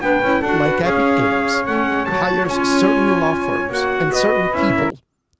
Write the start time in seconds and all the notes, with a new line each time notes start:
0.00 B3 D4 B4 G5
0.21 C#4 E4
0.40 D4 F#4 A4 F#5
0.63 B4
0.82 C#4 G#4 C#5 F5
1.66 A3 C#4 F#5
1.87 G#3
2.05 F#3 F#4 A5
2.46 C#4 F4 G#5
3.69 A#3 F#4 F#5
4.12 B3 B4 D#5
4.52 C#4 E4 E5
4.75 A#4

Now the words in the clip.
like Epic Games hires certain law firms and certain people mm-hmm.